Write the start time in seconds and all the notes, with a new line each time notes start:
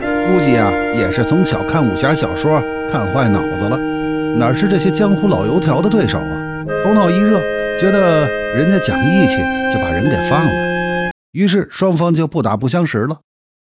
0.00 D4 F4 A#4 F5
1.09 D#4 G5
3.34 D#3
6.64 G#3 C5 D#5
8.89 C4 G5
10.00 F3 G#5